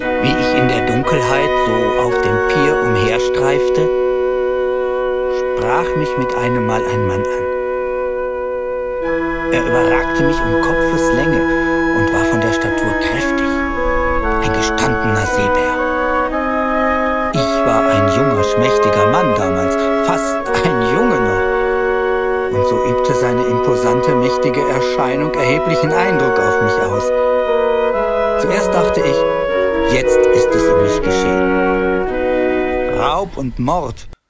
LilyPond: <<
  \new Staff \with { instrumentName = "clarinet" } { \time 4/4 \tempo 4 = 58 b'4 dis''4 fis''4 dis''4~ | dis''1~ | dis''8. gis''2.~ gis''16~ | gis''4.~ gis''16 fis''2 gis''16~ |
gis''8. e''4 dis''4 e''4 fis''16~ | fis''4.~ fis''16 dis''2~ dis''16~ | dis''8 e''8 fis''4 dis''4 e''8 dis''8 | cis''4 b'8 gis'8 ais'4 b'4 | }
  \new Staff \with { instrumentName = "flute" } { \time 4/4 fis'4 b'4 cis''4 b'4~ | b'1~ | b'1~ | b'8. cis''2 b'8 cis''8 dis''16~ |
dis''8. cis''4 c''4 cis''4~ cis''16~ | cis''4.~ cis''16 b'2~ b'16~ | b'4 cis''4 b'2~ | b'8 ais'8 b'4 fis'2 | }
  \new Staff \with { instrumentName = "viola" } { \time 4/4 dis'4 fis'2.~ | fis'1~ | fis'8. e'2.~ e'16~ | e'2~ e'8. dis'4~ dis'16~ |
dis'8. gis'2. fis'16~ | fis'1~ | fis'2. gis'4~ | gis'8 fis'16 e'16 fis'8 e'16 dis'16 cis'4 dis'4 | }
  \new Staff \with { instrumentName = "bassoon" } { \time 4/4 b,4 b4 ais4 b4~ | b1~ | b8. e2. e'16~ | e'16 dis'8 cis'8 b8 a4 b4 c'16~ |
c'8. cis'4 gis4 cis'4 ais16~ | ais4.~ ais16 b2~ b16~ | b4 ais4 b8 ais8 gis8 fis8 | e8 cis8 dis8 e8 fis4 b,4 | }
>>